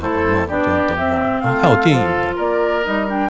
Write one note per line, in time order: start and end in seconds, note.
0.00 0.48 A3
0.00 0.47 E4
0.00 0.47 A4
0.00 0.48 C5
0.47 0.97 B3
0.47 0.95 D4
0.47 1.42 G4
0.47 0.96 D5
0.95 1.89 C4
0.95 1.43 C4
0.95 1.39 E5
1.39 1.90 A3
1.39 1.89 F4
1.39 2.34 F5
1.89 2.38 F3
1.89 2.83 F4
1.89 2.35 A4
2.35 2.85 A#3
2.35 3.29 A#4
2.35 2.84 D5
2.83 3.29 G3
2.83 3.07 D#4
2.83 3.08 D#5
3.07 3.29 D4
3.07 3.29 G5